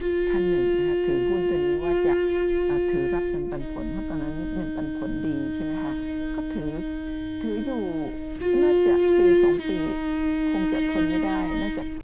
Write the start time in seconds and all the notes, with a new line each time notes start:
0.00 F4
3.58 D#4
8.41 F4
9.58 D#4